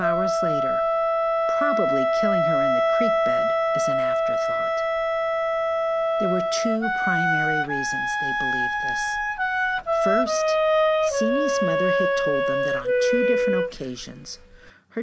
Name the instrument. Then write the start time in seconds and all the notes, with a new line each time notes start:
clarinet
0.00 E5
6.80 F#5
7.66 G#5
9.37 F#5
9.85 E5
10.25 D#5
11.10 C#5
12.84 B4